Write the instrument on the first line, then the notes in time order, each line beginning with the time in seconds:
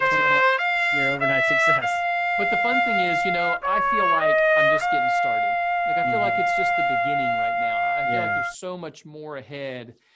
trumpet
0.00 C5
0.58 F5
1.19 E5
1.81 F5
3.62 C#5
4.19 D#5
4.80 F5